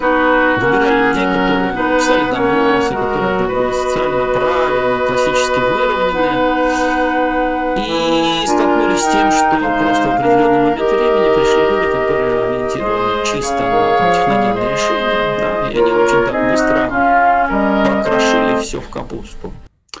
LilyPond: <<
  \new Staff \with { instrumentName = "flute" } { \time 4/4 \tempo 4 = 103 b'4 fis''2.~ | fis''2 dis''2~ | dis''2~ dis''8 fis''4.~ | fis''4. gis''2 g''8~ |
g''8 f''2 dis''4.~ | dis''2. f''4~ | f''4 dis''2 cis''4 | dis''4 f''4 dis''2 | }
  \new Staff \with { instrumentName = "oboe" } { \time 4/4 fis'4. gis'8 ais'4 b'4 | cis''4 ais'4 b'2~ | b'1~ | b'2~ b'8 ais'4.~ |
ais'8 c''4 ais'2~ ais'8~ | ais'2 c''4 cis''4~ | cis''4 c''2 ais'4 | gis'8 fis'8 f'4 ais'4 c''4 | }
  \new Staff \with { instrumentName = "clarinet" } { \time 4/4 dis'4 cis'2 dis'4 | cis'4 fis'2.~ | fis'2~ fis'8 dis'4.~ | dis'4. e'4 f'4 dis'8~ |
dis'4. d'4 g'4.~ | g'2 gis'2~ | gis'2. f'4 | dis'4 cis'2 c'4 | }
  \new Staff \with { instrumentName = "bassoon" } { \time 4/4 b4 ais4 fis4 b4 | ais4 gis8 fis8 b2~ | b1~ | b4. e4 d'4 dis'8~ |
dis'8 gis4 ais4 dis4.~ | dis2 gis4 cis8 dis8 | f8 g8 gis2 ais4 | c'4 cis'4 g4 a4 | }
>>